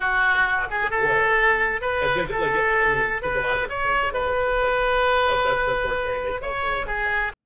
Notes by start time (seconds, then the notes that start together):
0.00 F#4
0.70 G#4
0.90 A4
1.81 B4
2.31 A4
3.22 B4
3.69 C#5
4.13 B4
6.41 C#5
6.86 G#4